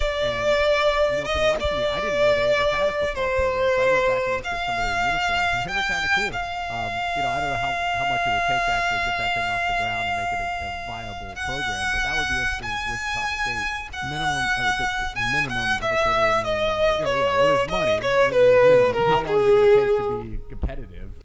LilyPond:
\new Staff \with { instrumentName = "violin" } { \time 4/4 \tempo 4 = 95 d''2 dis''8 d''4.~ | d''4 c''2 f''4~ | f''4 g''4 f''2~ | f''1~ |
f''2 fis''2 | gis''2 fis''2 | gis''8 fis''8 e''4 dis''4 cis''4 | dis''8 cis''8 b'4 ais'8 gis'4. | }